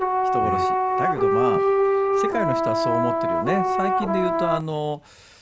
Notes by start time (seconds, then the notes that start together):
0.00 F#4
1.17 G4
2.31 E4
3.45 F#4
4.05 E4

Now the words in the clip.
人殺し、だけどまあ世界の人はそう思ってるよね。最近で言うとあの